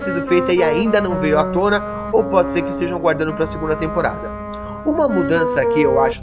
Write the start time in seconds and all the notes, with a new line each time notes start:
0.00 C#4
0.26 C4
0.56 A#3
0.84 G#3
1.08 F#3
1.64 G#3
2.14 C#3
3.27 G#3
5.06 C#4
5.32 B3
5.60 A#3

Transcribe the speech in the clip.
sido feita e ainda não veio à tona, ou pode ser que estejam guardando para a segunda temporada. Uma mudança que eu acho